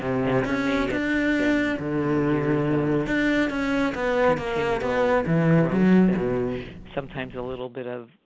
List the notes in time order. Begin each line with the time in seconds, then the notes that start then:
0.00 C3
0.44 C#4
0.90 D4
1.79 D3
3.06 D4
3.49 C#4
3.94 B3
4.37 A#3
4.81 B3
5.26 E3
5.70 F#3
6.16 B2